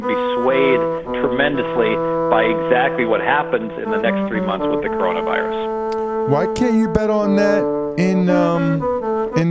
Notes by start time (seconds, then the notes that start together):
0.01 B3
0.48 E3
1.04 B2
1.52 E3
3.84 A3
4.03 G3
4.33 F#3
4.57 D3
4.83 A3
7.21 D3
8.25 D4
8.52 C#4
8.79 B3
9.00 A3
9.31 B3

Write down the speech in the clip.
to be swayed tremendously by exactly what happens in the next three months with the coronavirus. Why can't you bet on that in um, in